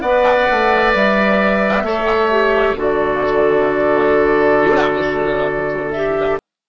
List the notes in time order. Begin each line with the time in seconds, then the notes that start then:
0.00 B3 B4 D5 F#5
0.50 A3
0.94 G3 E5
1.83 A3 A4 C#5
2.30 G4
2.75 D3 F#4 A4 D5
5.91 G4 E5